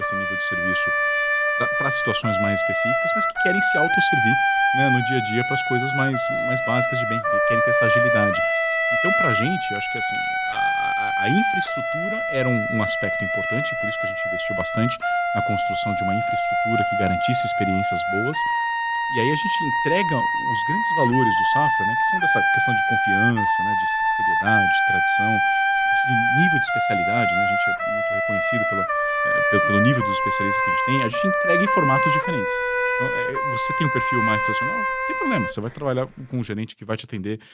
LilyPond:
\new Staff \with { instrumentName = "trumpet" } { \time 4/4 \tempo 4 = 54 d''2 e''4 fis''8 g''8~ | g''8 fis''4 e''4 d''4 e''8~ | e''8 fis''4 g''4 e''4.~ | e''4. f''2~ f''8~ |
f''8 ais''2~ ais''8 a''4 | g''4 a''4 g''2 | f''4 e''4 d''4 c''4 | d''8 c''8 b'4 c''2 | }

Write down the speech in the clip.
esse nível de serviço para situações mais específicas, mas que querem se autosservir né, no dia a dia para as coisas mais, mais básicas de bem, que querem ter essa agilidade. Então, para a gente, acho que assim, a, a, a infraestrutura era um, um, aspecto importante, por isso que a gente investiu bastante na construção de uma infraestrutura que garantisse experiências boas. E aí a gente entrega os grandes valores do Safra, né, que são dessa questão de confiança, né, de seriedade, de tradição, de, de nível de especialidade, né, a gente é muito reconhecido pela, é, pelo, pelo, nível dos especialistas que a gente tem, a gente entrega em formatos diferentes. Então, é, você tem um perfil mais tradicional, não tem problema, você vai trabalhar com um gerente que vai te atender